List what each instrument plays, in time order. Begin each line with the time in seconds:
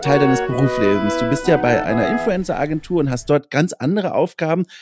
0.00 bassoon A#3, clarinet F#4, oboe C#5, flute F#5
0.48 bassoon B3, oboe B4, flute D#5
0.93 clarinet E4, flute E5
1.40 bassoon B2, clarinet D#4, flute F#5
1.63 oboe A4
1.85 bassoon E3, clarinet B3, oboe G#4, flute E5